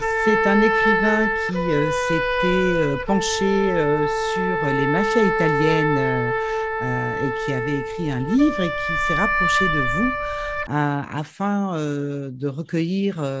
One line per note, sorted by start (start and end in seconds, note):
0.00 1.52 A4
1.54 3.06 B4
3.07 8.38 A4
8.38 10.65 D5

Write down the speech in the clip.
C'est un écrivain qui s'était penché sur les mafias italiennes et qui avait écrit un livre et qui s'est rapproché de vous afin de recueillir